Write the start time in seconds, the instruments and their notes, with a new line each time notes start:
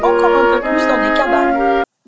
0.00 bassoon A#3, clarinet F4, oboe A#4, flute C#5
0.61 bassoon C4, clarinet D#4, oboe G#4, flute D#5
1.22 bassoon C#4, clarinet F4, flute F5
1.53 clarinet G4, oboe A#4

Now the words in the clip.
encore un peu plus dans des cabanes.